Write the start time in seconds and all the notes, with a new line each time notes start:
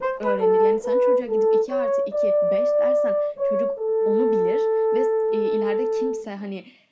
0.01 C5
0.22 B4
0.39 A4
0.84 B4
1.28 A4
1.67 C#5
2.11 D5
3.36 C#5
3.77 A4